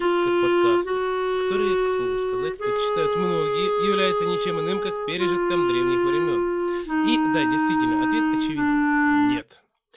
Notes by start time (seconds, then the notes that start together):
0.00 F4
0.84 F#4
2.58 G#4
5.17 F4
6.85 D#4
8.54 D4